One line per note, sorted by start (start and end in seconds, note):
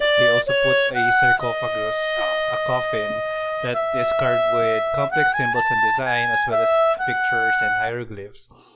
0.00 0.45 D5
0.46 0.93 C#5
0.93 1.38 F#5
1.38 3.71 D#5
3.72 5.10 E5
5.10 5.33 F#5
5.33 5.54 G#5
5.54 6.00 A5
6.04 6.50 G#5
6.50 6.97 E5
6.97 7.89 F#5